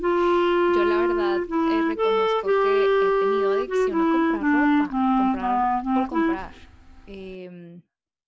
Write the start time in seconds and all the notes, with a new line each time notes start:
0.00 F4
1.47 E4
1.95 A4
2.44 G4
3.67 F#4
3.90 E4
4.38 D4
4.88 C4
5.37 B3
5.82 C4
6.11 E4